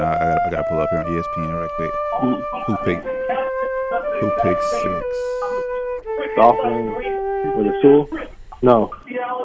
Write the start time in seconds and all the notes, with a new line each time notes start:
0.00 F5
0.53 E5
1.02 D5
3.03 C5
4.02 D5
5.00 B4
6.05 A4
7.01 G4